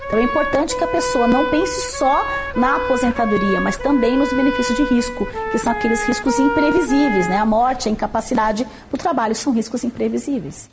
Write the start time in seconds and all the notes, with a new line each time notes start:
0.00 C#5
0.68 B4
1.92 C#5
2.53 B4
3.14 C#5
3.79 B4
5.33 A4
5.64 G#4
6.25 A#4
6.87 G#4